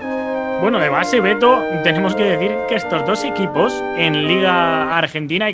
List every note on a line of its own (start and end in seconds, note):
0.00 0.71 C4
0.00 0.71 D#4
0.00 1.05 C5
0.00 0.35 G#5
0.35 0.71 G5
0.71 1.42 D4
0.71 1.40 F4
0.71 1.41 F5
1.05 2.11 A#4
1.40 2.81 D#4
1.40 2.11 D#4
1.40 2.10 G5
2.10 2.82 A3
2.10 2.81 C5
2.10 3.51 F5
2.81 3.52 A#3
2.81 4.22 D4
2.81 3.16 A#4
3.16 3.52 G#4
3.52 4.24 B3
3.52 4.92 G4
3.52 4.23 G5
4.23 4.92 C4
4.23 4.92 D#5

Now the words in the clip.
Bueno, de base, Beto, tenemos que decir que estos dos equipos en Liga Argentina, hay